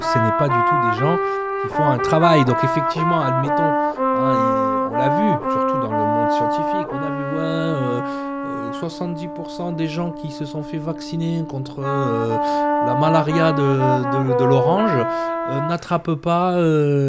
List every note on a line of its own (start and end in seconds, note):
0.00 0.49 E4
0.49 0.97 F4
0.97 1.71 G4
1.73 1.97 D4
1.97 2.21 G4
2.21 2.46 F4
2.47 2.96 E4
2.97 3.20 F4
3.20 3.45 E4
3.45 3.95 D4
3.95 4.91 C4
4.91 5.40 D4
5.42 5.89 C4
5.89 6.87 D4
6.90 8.86 C#4
8.86 11.81 D4
11.81 12.28 C#4
12.28 13.27 D4
13.29 13.78 C#4
13.78 14.01 D4
14.01 14.25 C#4
14.26 14.75 B3
14.77 15.76 E4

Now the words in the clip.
Ce n'est pas du tout des gens qui font un travail. Donc effectivement, admettons, hein, et on l'a vu, surtout dans le monde scientifique, on a vu, ouais, 70% euh, euh, des gens qui se sont fait vacciner contre euh, la malaria de, de, l'orange n'attrapent pas, pas